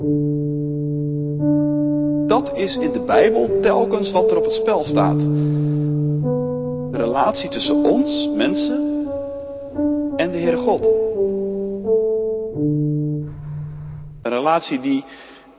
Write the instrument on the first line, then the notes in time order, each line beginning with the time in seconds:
tuba
0.00 D3
1.39 D4
2.40 C#4
2.74 B3
3.11 A3
3.47 G3
4.15 A3
4.86 D3
6.23 B3
6.94 C#4
7.65 D4
9.04 C#4
9.75 D4
10.09 C#4
10.42 B3
10.80 A3
11.14 G3
11.84 A3
12.54 D3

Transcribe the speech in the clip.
Dat is in de Bijbel telkens wat er op het spel staat. De relatie tussen ons, mensen, en de Heere God. Een relatie die